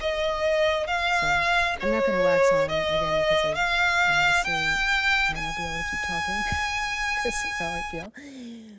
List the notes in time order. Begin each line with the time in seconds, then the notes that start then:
0.00 D#5
0.87 F5
1.80 C#5
2.68 D#5
3.55 F5
4.44 G5
5.35 G#5